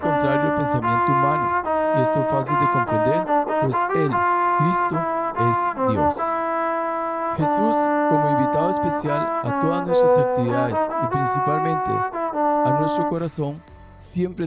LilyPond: \new Staff \with { instrumentName = "trombone" } { \time 4/4 \tempo 4 = 146 d'2 f'2 | dis'2 f'4 dis'4 | d'8 dis'8 f'8 g'8 f'2 | e'4 f'4 c'8 d'8 e'4~ |
e'2 d'2~ | d'2 e'4 cis'4 | b4. cis'8 dis'8 e'8 fis'4~ | fis'4. e'8 d'2 | }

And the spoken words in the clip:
contrario al pensamiento humano, y esto es fácil de comprender, pues Él, Cristo, es Dios. Jesús, como invitado especial a todas nuestras actividades y principalmente a nuestro corazón, siempre